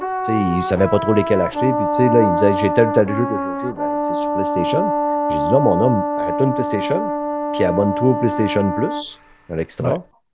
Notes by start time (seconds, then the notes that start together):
0.00 F#4
0.78 E4
1.53 D4
3.03 C#4
3.75 D4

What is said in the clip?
Il ne savait pas trop lesquels acheter. Puis, tu sais, là, il me disait, j'ai tel ou tel jeu que je veux jouer. Ben, c'est sur PlayStation. J'ai dit, là, mon homme, arrête-toi une PlayStation, puis abonne-toi au PlayStation Plus, à l'extra. Ouais.